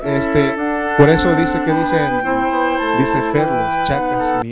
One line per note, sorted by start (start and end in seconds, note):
0.00 0.55 C#4
0.00 0.57 E4
0.00 1.70 A4
0.00 0.56 E5
0.55 1.11 D4
0.55 2.22 D4
0.55 1.67 F#5
1.14 1.67 C4
1.67 2.22 B3
1.67 2.23 B4
1.67 2.78 G5
2.22 2.49 C4
2.22 3.89 E4
2.22 3.33 C5
2.49 2.77 B3
2.78 3.36 A3
2.78 3.33 A5
3.33 3.90 E3
3.33 4.16 B4
3.33 3.91 G5
3.90 4.42 B3
3.90 4.42 D#4
3.90 4.42 F#5
4.19 4.42 A4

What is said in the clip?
este, por eso dice que dicen, dice Fer, los chacas, mi,